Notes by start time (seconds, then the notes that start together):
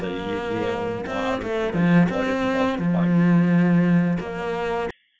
0.00 A#3
1.06 C4
1.42 A3
1.73 F3
2.09 C4
2.78 F3
4.19 A#3